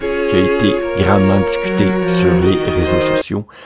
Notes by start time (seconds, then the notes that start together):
0.00 C#4 F4 G#4 C#5
0.81 A#3 A#4
1.63 F#3 F#4
2.02 F3
2.43 D#3 D#5
2.84 C5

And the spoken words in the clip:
qui a été grandement discuté sur les réseaux sociaux,